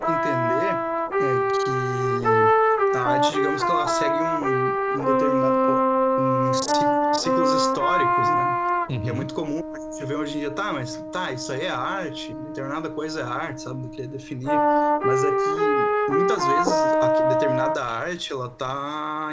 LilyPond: \new Staff \with { instrumentName = "trombone" } { \time 4/4 \tempo 4 = 108 e'2 g'2 | a'4 g'8 d'8 g'8 f'8 e'4 | g'4 c'2. | d'4 c'4 f'2 |
dis'1~ | dis'1~ | dis'2 d'4 g'4 | gis'4 g'8 f'8 dis'2 | }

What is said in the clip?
que entender é que a arte, digamos que ela segue um, um determinado um ciclos históricos, né? Uhum. É muito comum a gente ver hoje em dia, tá, mas tá, isso aí é arte, determinada coisa é arte, sabe, do que definir mas é que muitas vezes a determinada arte ela está